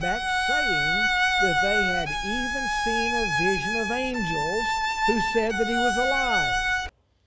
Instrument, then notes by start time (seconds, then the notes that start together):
violin
0.00 F#5
2.06 G#5
4.13 A5
5.49 F#5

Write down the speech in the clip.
back saying that they had even seen a vision of angels who said that he was alive.